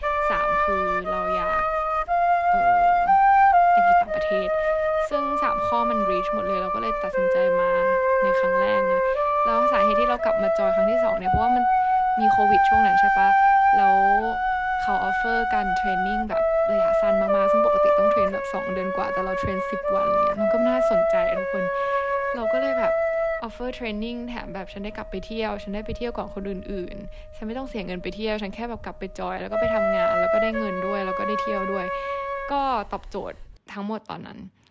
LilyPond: \new Staff \with { instrumentName = "flute" } { \time 4/4 \tempo 4 = 59 d''4 dis''4 f''4 g''8 f''8 | dis''4 d''2 c''4~ | c''4 d''4 e''4 fis''4 | g''2 fis''2 |
e''4 d''4 cis''4. d''8 | e''4 cis''4 e''4 dis''4~ | dis''1~ | dis''4 e''4 cis''2 | }